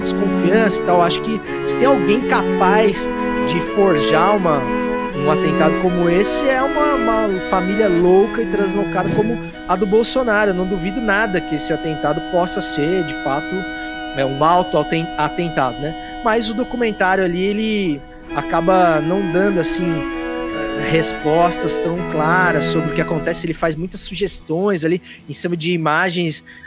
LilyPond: <<
  \new Staff \with { instrumentName = "violin" } { \time 4/4 \tempo 4 = 82 fis'2 gis'4 a'4 | b'4 cis''4 b'4 cis''4 | dis''4 e''4 fis''4 gis''4~ | gis''4 fis''2.~ |
fis''1~ | fis''1~ | fis''4 gis''2. | fis''2 e''2 | }
  \new Staff \with { instrumentName = "violin" } { \time 4/4 cis'4 fis'4 f'4 fis'4 | e'2. a'8 gis'8 | fis'4 gis'4 b'2~ | b'1~ |
b'1~ | b'1~ | b'2. cis''4~ | cis''4 b'8 a'8 gis'2 | }
  \new Staff \with { instrumentName = "viola" } { \time 4/4 a2 cis'2 | b4 a4 b4 fis'8 e'8 | dis'4 e'4 dis'4 e'4~ | e'4 dis'2.~ |
dis'1~ | dis'1~ | dis'4 e'2.~ | e'4 dis'4 b2 | }
  \new Staff \with { instrumentName = "cello" } { \time 4/4 fis4 d4 cis4 fis4 | gis4 a4 gis4 fis4 | b4 cis'4 b8 a8 gis8 fis8 | e4 b2.~ |
b1~ | b1~ | b4 e'4 dis'4 cis'8 b8 | a4 b4 e2 | }
>>